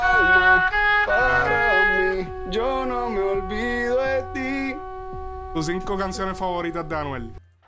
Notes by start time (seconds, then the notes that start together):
0.01 F#4
0.71 G#4
1.08 F#4
1.45 G#4
2.15 F#4